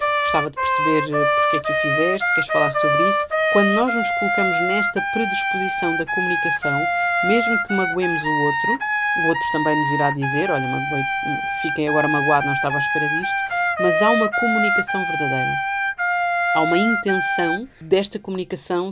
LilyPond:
\new Staff \with { instrumentName = "trumpet" } { \time 4/4 \tempo 4 = 109 d''4 c''4 d''4 dis''4 | f''8 dis''8 d''4 dis''4 f''4~ | f''4 g''2 gis''4 | f''2 fis''8 gis''8 ais''4 |
gis''4 ais''4. gis''8 g''4~ | g''4. gis''4 g''8 gis''4 | g''8 f''8 dis''4 f''4 g''4~ | g''4 f''2 g''4 | }